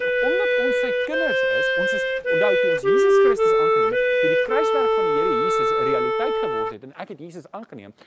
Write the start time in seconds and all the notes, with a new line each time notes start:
0.00 B4
1.10 C5
2.24 B4
2.82 G4
3.35 A4
3.91 B4
4.47 A4